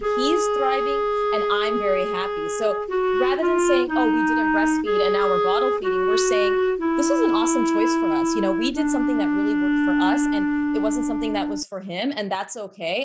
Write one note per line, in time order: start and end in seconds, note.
0.00 2.88 G#4
2.88 3.37 F#4
3.39 3.86 F4
3.86 4.83 D#4
4.83 5.80 G#4
5.81 6.77 F#4
6.77 8.71 E4
8.72 11.63 D4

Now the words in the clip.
He's thriving and I'm very happy. So rather than saying, oh, we didn't breastfeed and now we're bottle feeding, we're saying, this is an awesome choice for us. You know, we did something that really worked for us and it wasn't something that was for him, and that's okay.